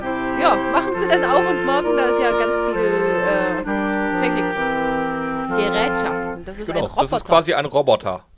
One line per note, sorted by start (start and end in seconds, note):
0.00 0.91 C3
0.00 0.93 E4
0.00 0.91 G4
0.00 1.83 C5
0.93 1.84 F3
0.93 3.20 F4
0.93 1.83 A4
1.83 2.73 A#3
1.83 2.70 A#4
1.83 2.73 D5
2.70 3.64 F3
2.70 3.61 A4
2.70 3.65 C5
3.24 3.63 D#4
3.63 4.10 G3
3.63 4.54 D4
3.63 5.48 G4
3.63 5.48 A#4
4.10 4.54 F3
4.54 5.45 E3
4.54 6.38 C4
5.47 6.38 F3
5.47 6.40 F4
5.47 6.39 A4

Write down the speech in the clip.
Ja, machen sie dann auch und morgen, da ist ja ganz viel äh, Technik drin. Gerätschaften, das ist ein Genau, Roboter. das ist quasi ein Roboter.